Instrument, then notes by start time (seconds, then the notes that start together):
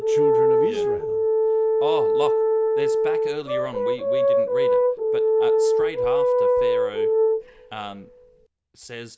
horn
0.00 A4
0.73 G#4
0.99 A4
3.45 D5
3.73 B4
3.98 C#5
4.47 B4
4.97 A4
5.93 B4
6.93 A4